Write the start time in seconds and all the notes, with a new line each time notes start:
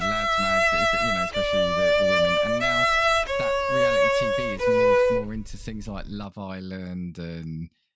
0.00 E5
1.33 D5
2.60 E5
3.26 C#5
4.59 B4